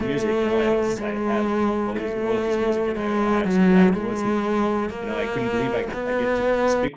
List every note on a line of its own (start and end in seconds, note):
0.00 0.97 A3
0.97 1.96 G#3
1.98 2.95 A3
2.95 3.44 G#3
3.44 3.93 F#3
3.93 4.89 G#3
4.89 5.87 A#3
5.93 6.88 B3